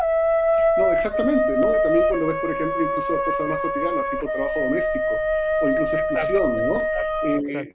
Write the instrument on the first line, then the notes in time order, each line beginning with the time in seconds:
flute
0.00 E5
1.10 D#5
2.11 C#5
4.24 D#5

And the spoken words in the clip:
No, exactamente, ¿no? Y también cuando ves, por ejemplo, incluso cosas más cotidianas, tipo trabajo doméstico o incluso exclusión, exacto, ¿no? Exacto, eh, exacto.